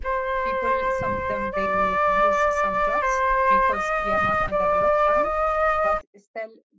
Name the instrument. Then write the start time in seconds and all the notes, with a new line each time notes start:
flute
0.03 C5
1.52 D5
3.01 C5
3.72 D#5
4.50 D5
5.23 D#5